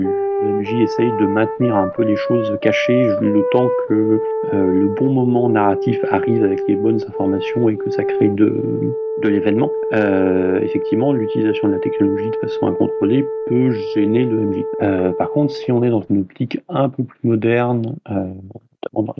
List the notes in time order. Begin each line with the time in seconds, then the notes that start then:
0.02 G4
0.65 A4
1.60 D5
1.94 C#5
2.61 D5
3.23 B4
3.87 A4
5.17 G4
7.11 A4
7.73 G4
8.38 A4